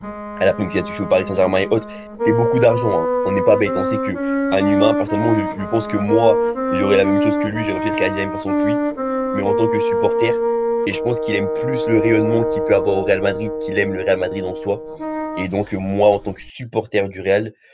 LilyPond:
\new Staff \with { instrumentName = "bassoon" } { \time 4/4 \tempo 4 = 124 gis1~ | gis8 ais4 b2 c'8~ | c'8 cis'4 d'4 dis'4 gis8~ | gis8 ais4 c'4 d'4 dis'8~ |
dis'4. d'4 c'4 ais8~ | ais2~ ais8 dis4.~ | dis1~ | dis2. dis'4 | }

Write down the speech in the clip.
à la prime qu'il a touché au Paris Saint-Germain et autres, c'est beaucoup d'argent. Hein. On n'est pas bête. On sait que un humain, personnellement, je, pense que moi, j'aurais la même chose que lui, j'aurais peut-être réagi de la même façon que lui. Mais en tant que supporter, et je pense qu'il aime plus le rayonnement qu'il peut avoir au Real Madrid qu'il aime le Real Madrid en soi. Et donc, moi, en tant que supporter du Real,